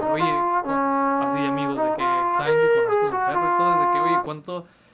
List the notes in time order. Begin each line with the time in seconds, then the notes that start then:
0.00 D#4
0.19 F4
0.64 C#4
1.75 D#4
1.98 F4
2.44 A#4
2.87 G#4
3.11 F#4
3.34 F4